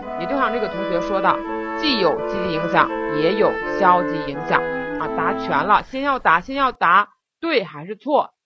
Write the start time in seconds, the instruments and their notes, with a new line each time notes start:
0.00 bassoon G#3, clarinet B3, oboe B4, flute E5
0.71 clarinet E4, flute D5
1.43 bassoon A3, oboe A4, flute C#5
2.16 clarinet F4, oboe B4, flute D5
2.51 bassoon G#3, clarinet E4
2.87 bassoon A3, oboe A4, flute C5
3.21 flute B4
3.58 bassoon D3, clarinet F4, flute C5
3.94 clarinet D4
4.31 bassoon E3, clarinet B3, oboe G#4, flute B4
4.67 clarinet C4
4.85 clarinet D4
4.99 bassoon A2, clarinet C4, oboe E4, flute A4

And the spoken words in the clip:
也就像这个同学说的，既有积极影响，也有消极影响啊。答全了，先要答，先要答对还是错。